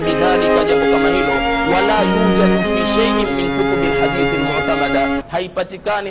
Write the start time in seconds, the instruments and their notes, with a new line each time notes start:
0.00 cello C4, viola D#4, violin G#4 D#5
0.66 cello C#4, viola C#4, violin F5
1.28 cello A#3, violin A#4
1.94 cello F#3, violin D#5
2.62 cello G#3, viola C4, violin G#4
3.24 cello C#3, viola C#4, violin F5
4.59 cello C#4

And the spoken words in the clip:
bidhalika jambo kama hilo wala yujadu fi sheiin min kutubi lhadithi lmutamada haipatikani